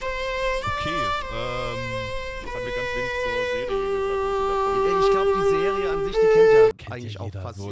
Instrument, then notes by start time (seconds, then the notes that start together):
viola
0.01 C5
0.62 D5
1.22 C5
2.46 B4
3.68 G4
6.13 A4